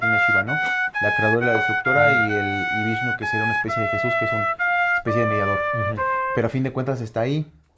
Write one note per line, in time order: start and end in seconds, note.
0.00 0.46 F5
0.46 0.92 F#5
0.93 1.39 G#5
1.39 1.84 F#5
1.84 2.28 F5
2.28 3.20 F#5
3.21 3.66 G#5
3.67 4.58 E5
4.58 5.04 F5
5.06 5.97 D5
5.97 6.43 C5